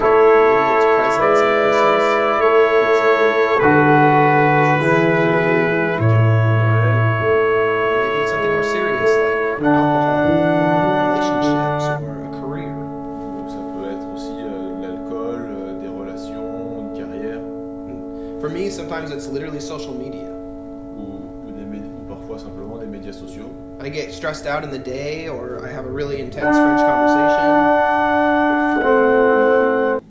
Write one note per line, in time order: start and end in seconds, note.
0.00 1.19 A3
0.00 3.58 E4
0.00 1.19 A4
0.00 1.20 C#5
1.19 2.38 G#3
1.19 2.39 B4
1.19 2.40 D5
2.38 3.58 A3
2.38 4.79 A4
2.38 3.59 C#5
3.59 4.80 D3
3.59 4.80 F#4
3.59 5.99 B4
4.79 5.99 E3
4.79 9.60 E4
4.79 5.99 G#4
5.99 7.19 A2
5.99 29.99 A4
5.99 9.59 C#5
7.19 8.36 A3
8.36 8.96 G#3
9.00 9.58 A3
9.58 10.18 D3
9.58 12.00 D4
9.58 11.99 F#5
10.23 10.80 E3
10.80 11.40 F#3
11.40 12.00 D3
11.99 26.40 A3
11.99 26.39 C#4
11.99 26.39 E5
26.40 28.80 D4
26.40 29.99 F#5
28.82 29.99 A3
28.82 29.99 C4